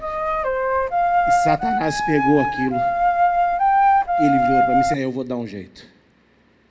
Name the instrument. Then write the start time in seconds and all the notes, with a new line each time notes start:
flute
0.00 D#5
0.44 C5
0.89 F5
1.59 F#5
1.79 G#5
2.70 F5
3.58 G5
4.06 F5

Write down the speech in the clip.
E Satanás pegou aquilo. E ele virou para mim e disse: Eu vou dar um jeito.